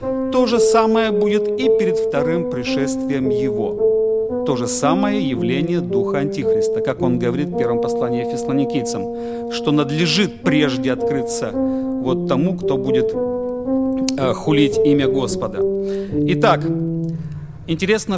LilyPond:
\new Staff \with { instrumentName = "tuba" } { \time 4/4 \tempo 4 = 112 c'4 a4 gis4 a4 | b4 c'4 gis4 a4 | b4 c'4 f4 g4 | a4 f4 ais2~ |
ais2.~ ais8 c'8~ | c'8 ais4 c'4 f4 g8 | a8 b4 c'4 fis8 gis8 a8 | g8 fis8 g4 d4 e4 | }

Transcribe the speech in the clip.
то же самое будет и перед вторым пришествием Его. То же самое явление Духа Антихриста, как он говорит в первом послании фессалоникийцам, что надлежит прежде открыться вот тому, кто будет э, хулить имя Господа. Итак, интересно,